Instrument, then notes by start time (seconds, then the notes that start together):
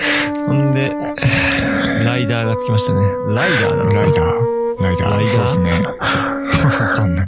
bassoon
0.00 D4
1.17 C#4
2.40 B3
3.59 A#3
4.75 B3
6.01 C#4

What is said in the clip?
ほんで、ライダーがつきましたね。ライダーなのかライダー。ライダー。ライダー？そうですね。わかんない。